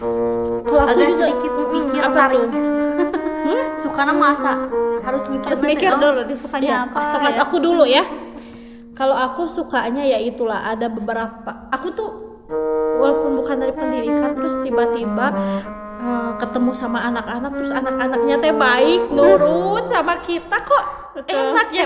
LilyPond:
\new Staff \with { instrumentName = "bassoon" } { \time 4/4 \tempo 4 = 96 ais,4 ais4 b4 c'4 | d'4 dis'4. d'8 c'8 ais8 | gis4 ais2.~ | ais1~ |
ais1 | dis2 dis'8 d'8 c'8 ais8 | gis8 g8 gis2. | cis'8 c'8 ais8 a8 ais8 ais,8 f4 | }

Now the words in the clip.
Kalau aku agak juga sedikit mikir apa tarik. tuh? suka masa harus mikir harus nanti, mikir oh, dulu disukanya Ya, apa. ya. aku dulu ya. Kalau aku sukanya ya itulah ada beberapa. Aku tuh walaupun bukan dari pendidikan terus tiba-tiba eh, ketemu sama anak-anak terus anak-anaknya teh baik nurut sama kita kok Betul, enak ya